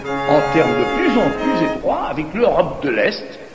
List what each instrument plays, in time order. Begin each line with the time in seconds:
0.00 cello C#3, saxophone C#4, trumpet G#4, violin F5
0.92 cello C#4
1.32 cello C4, saxophone D#4, violin D#5